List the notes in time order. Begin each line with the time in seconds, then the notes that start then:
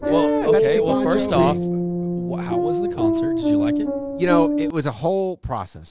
0.01 D4
0.43 A3
0.86 C4
1.33 F3
2.50 F4
2.99 E4
3.42 D4
3.84 C#4
4.27 D4